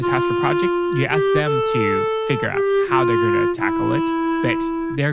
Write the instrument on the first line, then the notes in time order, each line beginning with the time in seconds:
clarinet
0.00 F4
1.09 G4
1.42 A4
2.52 G4
2.87 F4
3.56 E4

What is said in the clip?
a task or project, you ask them to figure out how they're going to tackle it, but they're